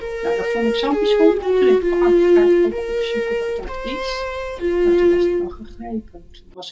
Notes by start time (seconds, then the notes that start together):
0.00 A#4
0.91 G#4
1.41 F#4
1.81 F4
2.71 A#4
3.68 C5
4.59 F4